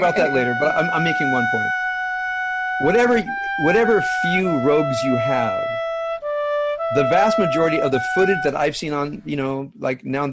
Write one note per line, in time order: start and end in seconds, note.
0.00 3.24 F#5
3.25 3.82 G5
3.82 4.40 F#5
4.43 6.19 E5
6.21 6.77 D5
6.77 7.91 E5
7.91 8.50 F#5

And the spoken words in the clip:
about that later. But I'm, I'm making one point. Whatever, whatever few rogues you have, the vast majority of the footage that I've seen on, you know, like now and